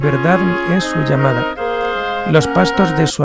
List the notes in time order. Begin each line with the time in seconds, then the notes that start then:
0.00 C#4 F4 G#4 C#5
0.76 C4 D#4 D#5
1.16 A#4
1.55 A#3 G#4 C5 F5
1.94 G#3
2.34 A#3 C#4 A#4 F#5
2.71 C4 D#4